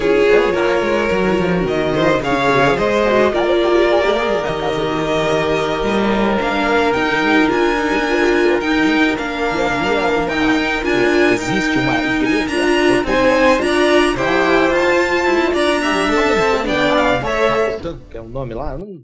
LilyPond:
<<
  \new Staff \with { instrumentName = "violin" } { \time 4/4 \tempo 4 = 108 cis''2. dis''4 | f''4 dis''4 d''2 | dis''2.~ dis''8 f''8~ | f''8 g''4 gis''2 g''8~ |
g''8 f''2 g''4 gis''8~ | gis''8 g''4. gis''8 ais''4 gis''8~ | gis''8 ais''4 g''4 a''4. | ais''4 a''4 g''8 f''8 e''4 | }
  \new Staff \with { instrumentName = "violin" } { \time 4/4 gis'4 ais'2~ ais'8 c''8 | cis''4 c''4 ais'2~ | ais'1~ | ais'1~ |
ais'1~ | ais'2.~ ais'8 c''8~ | c''8 d''4 c''2~ c''8 | d''8 e''4. d''4 cis''4 | }
  \new Staff \with { instrumentName = "viola" } { \time 4/4 f'2 fis'2 | gis'4. fis'8 f'4~ f'16 g'16 gis'8 | g'2.~ g'8 d'8~ | d'8 dis'4 f'8 dis'8 f'4 dis'8~ |
dis'8 d'2 dis'4 f'8~ | f'8 dis'2 f'4 dis'8~ | dis'8 f'4 g'4 f'4.~ | f'8 g'8 a'4 d'4 a'4 | }
  \new Staff \with { instrumentName = "cello" } { \time 4/4 cis'8 b8 ais8 gis8 fis8 f8 dis4 | cis4 gis4 ais2 | dis2~ dis8 g4 ais8~ | ais8 dis'4 d'2 dis'8~ |
dis'8 ais2 dis'4 d'8~ | d'8 dis'2 d'4 c'8~ | c'8 d'4 e'4 f'4 e'8 | d'4. c'8 b4 a4 | }
>>